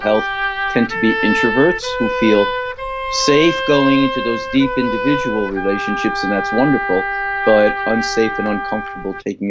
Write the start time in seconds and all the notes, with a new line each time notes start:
0.00 G4
0.89 A4
1.82 B4
2.77 C5
4.59 B4
5.54 G4